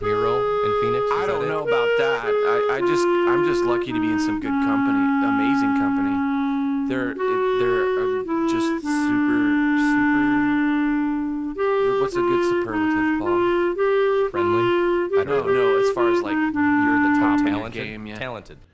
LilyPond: \new Staff \with { instrumentName = "clarinet" } { \time 4/4 \tempo 4 = 109 gis'2. ais'4 | gis'4 f'2 dis'4 | cis'1~ | cis'4 fis'2 e'4 |
d'1~ | d'4 g'4 f'4 dis'4 | f'4 g'4 f'4. g'16 gis'16 | g'4 f'8 dis'8 d'2 | }